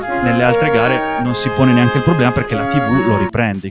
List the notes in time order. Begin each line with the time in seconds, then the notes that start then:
0.00 G#4 F5
0.07 C#4 F4
0.21 C4
0.42 A#3 A#4 C#5
0.85 D#4 G5
1.23 G#3 C5 G#5
1.30 G#4
2.49 C#4 C#5 F5
2.88 F#3 F#4 A#5
3.12 F4